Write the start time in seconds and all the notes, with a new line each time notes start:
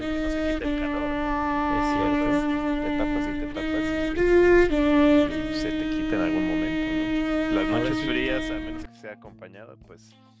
0.00 D#4
0.63 D4
3.55 D#4
4.16 F4
4.70 D4
5.29 D#4